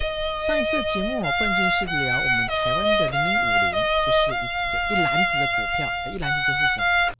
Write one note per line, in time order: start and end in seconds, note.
0.00 1.23 D#5
1.23 1.85 F5
1.87 2.48 F#5
2.48 3.10 D#5
3.12 3.73 F5
3.73 4.30 D#5
4.30 6.16 F5
6.22 6.78 F#5
6.78 7.09 F5